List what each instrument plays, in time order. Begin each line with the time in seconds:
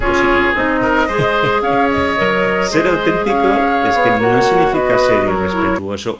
0.00 bassoon C#4, clarinet F4, oboe G#4, flute C#5
0.54 bassoon C4, clarinet D#4, flute D#5
0.82 oboe A#4
1.07 bassoon G#3, clarinet G#4, oboe C5
1.61 bassoon C#4, oboe C#5, flute F5
1.90 flute D#5
2.17 bassoon F#3, clarinet A#4
2.70 bassoon G#3, clarinet G#4, oboe C5
3.24 bassoon C#4, oboe C#5, flute F5
3.93 bassoon B3
4.18 bassoon A#3, clarinet F#4, flute F#5
4.72 bassoon B3, oboe B4, flute D#5
5.26 bassoon F#3, oboe A#4, flute C#5
5.53 clarinet E4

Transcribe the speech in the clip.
positivo, ¿eh? ser auténtico es que no significa ser irrespetuoso